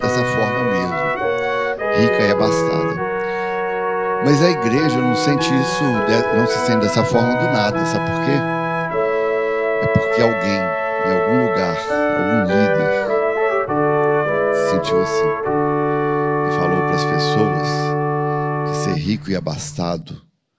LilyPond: <<
  \new Staff \with { instrumentName = "trumpet" } { \time 4/4 \tempo 4 = 101 dis''4. e''8 fis''4 dis''4 | cis''1 | fis''4 gis''2 fis''8 e''8 | fis''4 gis''2 e''4~ |
e''1 | fis''4 g''8 fis''8 e''4 d''4~ | d''4 cis''4 d''2~ | d''1 | }
  \new Staff \with { instrumentName = "horn" } { \time 4/4 b'2 cis''4 b'4~ | b'4 ais'2. | b'1~ | b'2. cis''4~ |
cis''1 | d''2~ d''8 cis''8 a'4 | b'4 a'2.~ | a'1 | }
  \new Staff \with { instrumentName = "trombone" } { \time 4/4 fis'2. gis'4~ | gis'4 fis'2.~ | fis'2 e'2 | dis'4 e'2.~ |
e'4 a'2.~ | a'4 b'4 e'8 a'16 g'16 fis'4 | e'2 fis'2~ | fis'1 | }
  \new Staff \with { instrumentName = "tuba" } { \time 4/4 b,4 b4 ais4 gis8 fis8 | e4 fis2. | dis4 e8 fis8 gis8 a8 b4 | b,4 e2 a4~ |
a1 | d'4 g4 a4 d4 | gis4 a4 d2~ | d1 | }
>>